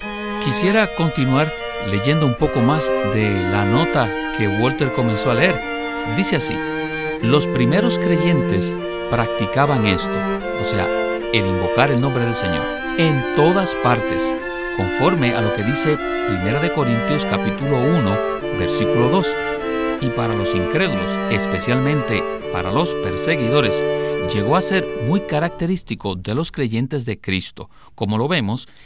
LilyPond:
<<
  \new Staff \with { instrumentName = "violin" } { \time 4/4 \tempo 4 = 75 gis''4 f''2 dis''4 | f''4 g''4 f''2 | g''4 c''2 d''4 | e''4 f''4 d''4 g''4~ |
g''2 a''4 g''4 | f''4 e''8 f''16 g''16 e''4 d''4 | f''8 e''8 d''4 e''2 | d''1 | }
  \new Staff \with { instrumentName = "violin" } { \time 4/4 dis''2 d''4 c''4 | ais'2 c''4 ais'4~ | ais'4 a'2 ais'4~ | ais'4 c''4 ais'4 d''4 |
c''2~ c''8 f''8 d''8 e''8~ | e''8 d''4. cis''4 a'4~ | a'4 d''2 cis''4 | a'1 | }
  \new Staff \with { instrumentName = "viola" } { \time 4/4 b'4 ais'2 g'4 | f'4 dis'2 d'4 | dis'4 f'2. | g'4 f'2~ f'8 d'8 |
e'8 f'8 g'8 e'8 f'4. e'8 | f'8 a'8 ais'4 a'8 g'8 f'4 | d'8 e'8 f'4 ais'4 a'8 g'8 | fis'1 | }
  \new Staff \with { instrumentName = "cello" } { \time 4/4 gis4 ais2 c'4 | d'4 dis'4 a4 ais4 | dis4 f2 ais4 | a8 g8 a4 ais4 b4 |
c'8 d'8 e'8 c'8 f'8 d'8 b8 cis'8 | d'4 g4 a4 d4 | d'8 c'8 ais8 a8 g4 a4 | d1 | }
>>